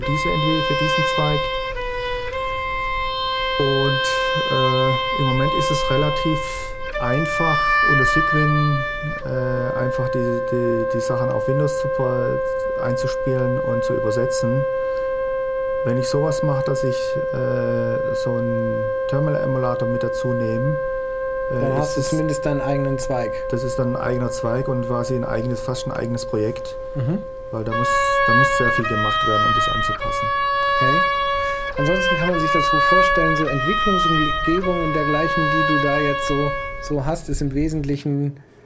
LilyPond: \new Staff \with { instrumentName = "oboe" } { \time 4/4 \tempo 4 = 52 c''4. b'8 c''2~ | c''2 d''2 | c''1~ | c''1~ |
c''1~ | c''1 | cis''4 dis''4 cis''4. c''8 | cis''4 dis''4 cis''2 | }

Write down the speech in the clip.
diese, für diesen Zweig. Und äh, im Moment ist es relativ einfach unter Sigwin äh, einfach die, die, die Sachen auf Windows zu, einzuspielen und zu übersetzen. Wenn ich sowas mache, dass ich äh, so einen Terminal-Emulator mit dazu nehme, dann hast du zumindest deinen eigenen Zweig. Das ist dann ein eigener Zweig und quasi ein eigenes, fast ein eigenes Projekt, mhm. weil da muss, da muss sehr viel gemacht werden, um das anzupassen. Okay. Ansonsten kann man sich das so vorstellen, so Entwicklungsumgebung und dergleichen, die du da jetzt so so hast, ist im Wesentlichen